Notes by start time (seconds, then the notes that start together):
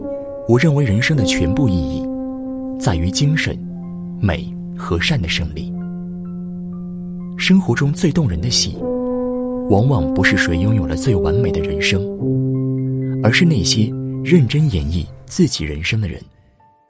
0.00 C#4
1.16 C4
3.43 F3
8.79 B3
9.92 C4
11.06 G3
12.20 C3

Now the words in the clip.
：“我认为人生的全部意义，在于精神、美和善的胜利。生活中最动人的戏，往往不是谁拥有了最完美的人生，而是那些认真演绎自己人生的人。